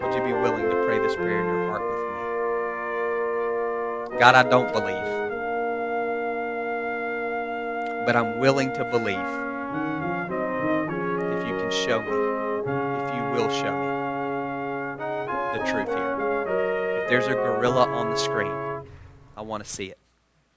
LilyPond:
<<
  \new Staff \with { instrumentName = "trumpet" } { \time 4/4 \tempo 4 = 102 c''2. d''4~ | d''2. dis''8 f''8 | fis''4 f''2.~ | f''1~ |
f''8 fis''8 f''8 dis''4 cis''8 dis''4~ | dis''4. f''2~ f''8~ | f''4. fis''8 gis''4 fis''8 f''8 | dis''2 cis''2 | }
  \new Staff \with { instrumentName = "horn" } { \time 4/4 g'4 f'8 g'8 a'4 ais'4~ | ais'2. fis'8 gis'8 | ais'1~ | ais'1~ |
ais'4. dis'4 gis'4 ais'8~ | ais'8 gis'2.~ gis'8~ | gis'2. cis''4~ | cis''4 c''4 gis'2 | }
  \new Staff \with { instrumentName = "trombone" } { \time 4/4 dis'8 d'8 c'4 f'2~ | f'2. dis'4~ | dis'4 d'2.~ | d'2.~ d'8 cis'8~ |
cis'4. c'4 cis'4.~ | cis'8 c'4 cis'2~ cis'8~ | cis'4. dis'8 f'8 dis'8 cis'4 | ais'4 gis'8 fis'8 e'2 | }
  \new Staff \with { instrumentName = "tuba" } { \time 4/4 c'8 ais8 a4 f4 ais4~ | ais2. b4 | ais8 gis8 ais2.~ | ais1~ |
ais8 dis8 f8 fis8 dis8 f4 fis8~ | fis8 gis4 cis2~ cis8~ | cis2 cis'8 c'8 ais8 gis8 | fis4 gis4 cis2 | }
>>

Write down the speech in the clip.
Would you be willing to pray this prayer in your heart with me? God, I don't believe. But I'm willing to believe if you can show me, if you will show me the truth here. If there's a gorilla on the screen, I want to see it.